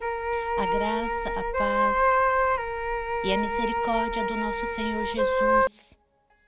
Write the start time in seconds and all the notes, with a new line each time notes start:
0.00 A#4
1.53 C5
2.57 A#4
5.17 C5